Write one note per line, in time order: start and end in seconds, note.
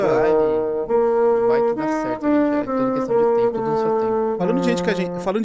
0.00 0.87 D#3
0.87 1.75 A#3
1.75 2.19 D#4
2.21 2.65 D4
2.65 3.08 C4
3.08 3.51 A#3
3.51 4.38 A3
4.38 5.26 F3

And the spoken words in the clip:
Faz live e, e vai que dá certo, gente. É tudo questão de tempo, tudo no seu tempo. Falando de gente que a gente. Falando